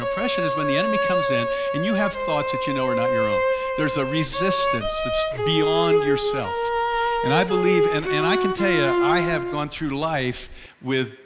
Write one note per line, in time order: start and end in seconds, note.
0.00 2.13 C#5
2.13 4.28 C5
4.32 4.80 C#5
4.80 5.34 D#5
5.36 6.43 G#4
6.43 7.48 A#4
7.48 8.01 G#4
8.05 8.57 F#4
8.57 9.64 F4